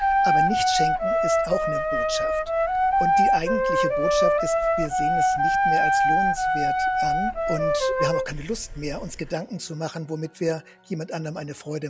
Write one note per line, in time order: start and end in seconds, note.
0.00 0.48 G5
0.48 0.97 F#5
0.98 1.47 E5
1.47 2.45 D#5
2.45 2.66 E5
2.66 2.90 F#5
2.90 3.39 G5
3.45 3.89 C5
3.89 4.38 D5
4.38 4.86 E5
4.88 5.37 F#5
5.37 6.34 G5
6.34 7.32 F#5
7.34 7.58 E5
7.58 7.79 D5
7.79 8.28 C5